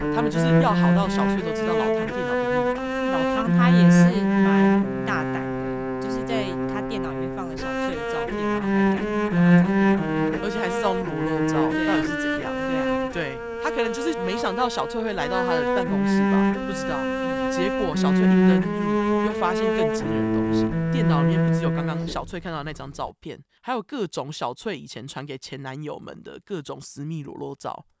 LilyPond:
\new Staff \with { instrumentName = "cello" } { \time 4/4 \tempo 4 = 87 d8 e8 f8 g8 a4 b4 | c'4 f4 g4 c4~ | c2. c'8 ais8 | gis8 g8 gis8 f8 g8 dis8 ais4 |
dis4 dis'8 d'8 c'4 ais4~ | ais2 b4 g4 | c'2 fis4 gis4 | a4 a,4 e2 | }